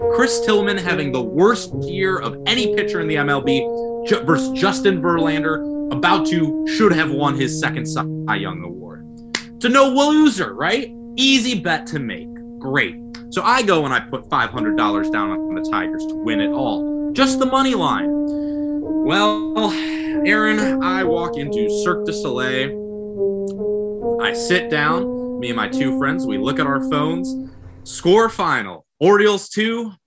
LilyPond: \new Staff \with { instrumentName = "tuba" } { \time 4/4 \tempo 4 = 70 ais4 fis4 cis4 gis4 | ais4 c'4 d'4 dis'4 | dis2 ais2~ | ais1~ |
ais4 dis'2 d'4 | c'4 d'4 dis'4. d'8 | c'8 ais8 gis2 g8 gis8 | ais4 b4 c'2 | }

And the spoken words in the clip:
Chris Tillman having the worst year of any pitcher in the MLB versus Justin Verlander, about to should have won his second Cy Young award. To no loser, right? Easy bet to make. Great. So I go and I put $500 down on the Tigers to win it all. Just the money line. Well, Aaron, I walk into Cirque du Soleil. I sit down, me and my two friends, we look at our phones. Score final Orioles 2,